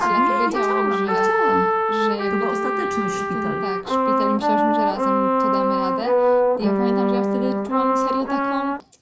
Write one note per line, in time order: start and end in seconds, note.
0.00 0.52 F4
0.54 1.07 G4
1.07 2.17 A4
2.18 3.83 G4
3.88 4.40 C4
4.40 4.95 D4
4.95 6.04 C4
6.04 6.59 B3
6.62 7.69 G3
7.69 8.24 C4
8.26 8.80 C#4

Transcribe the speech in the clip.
Tak, ja nie, to nie wiedziałam, chciałam, że, nie chciałam. że jakby była ten- ostateczność szpital. Ten, tak, szpital i myślałyśmy, że razem to damy radę. I ja pamiętam, że ja wtedy czułam serio taką,